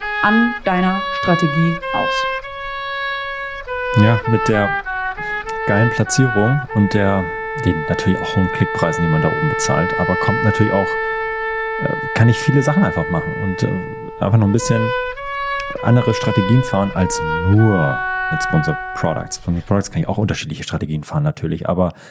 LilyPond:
\new Staff \with { instrumentName = "oboe" } { \time 4/4 \tempo 4 = 99 gis'4 cis''2 c''4 | cis''2 b'4 a'8 g'8 | fis'8 gis'8 a'4 fis'4 a'4~ | a'1~ |
a'1~ | a'1 | b'4 cis''4 b'2 | ais'4 fis'2. | }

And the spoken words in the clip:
an deiner Strategie aus. Ja, mit der geilen Platzierung und der den natürlich auch hohen Klickpreisen, die man da oben bezahlt, aber kommt natürlich auch, äh, kann ich viele Sachen einfach machen und äh, einfach noch ein bisschen andere Strategien fahren als nur mit Sponsored Products. Sponsored Products kann ich auch unterschiedliche Strategien fahren natürlich, aber